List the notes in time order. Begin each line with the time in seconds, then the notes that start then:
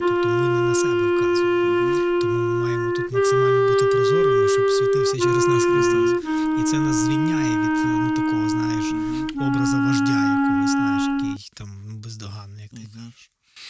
0.00 F4
3.12 G4
5.17 F4
6.21 D#4
9.33 C#4